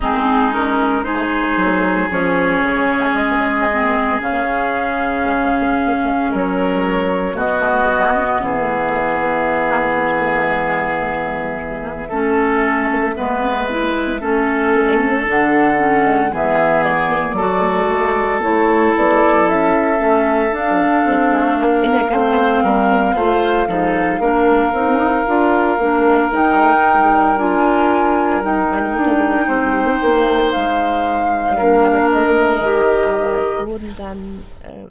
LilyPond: <<
  \new Staff \with { instrumentName = "flute" } { \time 4/4 \tempo 4 = 57 gis'8 ais'8 c''4 cis''4 dis''4 | f''2 cis''4 dis''4 | e''1~ | e''2~ e''8 fis''4 e''8 |
d''4. cis''8 d''8 e''4 f''8~ | f''1~ | f''4 g''4 gis''4 g''4~ | g''4 f''4. dis''4. | }
  \new Staff \with { instrumentName = "oboe" } { \time 4/4 dis'4 gis'2.~ | gis'2 ais'4 fis'4 | gis'2.~ gis'8 a'8~ | a'8 b'4 a'2 gis'8~ |
gis'8 a'2.~ a'8~ | a'8 ais'8 c''8 ais'8 c''8 a'8 ais'4~ | ais'1 | c''2 ais'2 | }
  \new Staff \with { instrumentName = "clarinet" } { \time 4/4 c'8 cis'8 dis'4 cis'4. c'8 | cis'2. b4~ | b2.~ b8 cis'8~ | cis'8 b8 e'8 cis'4 d'8 cis'8 b8~ |
b8 fis'4 e'4. cis'8 d'8~ | d'4 c'4 f'8 dis'8 d'8 dis'8 | f'8 d'8 dis'4 f'4 dis'4~ | dis'2 d'4 g'4 | }
  \new Staff \with { instrumentName = "bassoon" } { \time 4/4 gis4. fis8 f8 cis8 gis4 | cis2 fis4 b,4 | e2.~ e8 a8~ | a8 gis4 a4 d4 e8~ |
e8 fis8 gis8 a8 b8 cis'8 a8 d'8 | c'8 ais8 a8 g8 a8 f8 ais8 c'8 | d'8 ais8 dis'4 d'4 dis'8 d'8 | c'8 ais8 gis4 ais4 dis4 | }
>>